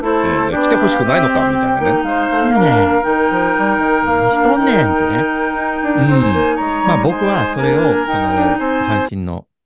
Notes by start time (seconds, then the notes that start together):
0.00 A3 E4 A4 C5
0.49 B3 D4 G4 D5
0.78 E5
0.90 F5
1.01 C4 E5
1.27 C5
1.53 G5
1.79 A#3 D#4
2.02 G#3 C5 F5
2.30 A3
2.51 A#3 D4 A#4
3.02 D#3 D#4 G5
3.31 F3
3.58 G3
3.78 D#3
4.05 A#3 F5
4.30 D4
4.55 D#3 D#4 G5
5.54 D#4
5.82 D4
6.07 C4 C5
6.19 G#5
6.33 A#3
6.55 G#3 C#5 A#5
6.82 G3
7.08 G#3 C5 G#5
7.57 A#3 D4 A#4
8.06 D#4 G5
8.35 D4
8.58 C4 C5 G#5